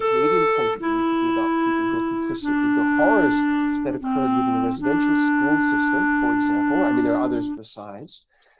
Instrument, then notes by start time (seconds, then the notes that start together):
clarinet
0.00 A4
0.80 E4
2.41 D4
4.00 C4
4.78 D4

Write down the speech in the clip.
Canadian point of view, thinking about people who are complicit with the horrors that occurred within the residential school system, for example. I mean, there are others besides.